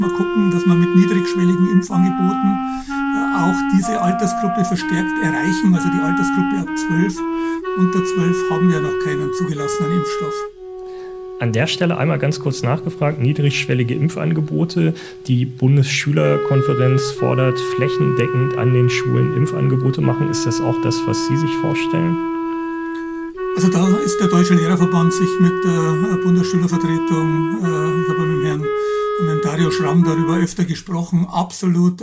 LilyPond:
\new Staff \with { instrumentName = "clarinet" } { \time 4/4 \tempo 4 = 63 f'2 c'4 cis'4 | ais4 dis'4 cis'4 dis'8 e'8 | fis'2 gis'4 fis'4~ | fis'1~ |
fis'4 gis'4 fis'2~ | fis'4 e'2.~ | e'8 fis'8 gis'4 fis'2 | e'4 fis'4 gis'4 fis'8 e'8 | }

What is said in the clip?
wir gucken, dass wir mit niedrigschwelligen Impfangeboten äh, auch diese Altersgruppe verstärkt erreichen. Also die Altersgruppe ab 12. Unter 12 haben wir noch keinen zugelassenen Impfstoff. An der Stelle einmal ganz kurz nachgefragt, niedrigschwellige Impfangebote. Die Bundesschülerkonferenz fordert flächendeckend an den Schulen Impfangebote machen. Ist das auch das, was Sie sich vorstellen? Also da ist der Deutsche Lehrerverband sich mit der Bundesschülervertretung, äh, ich habe mit dem Herrn, mit dem Dario Schramm darüber öfter gesprochen, absolut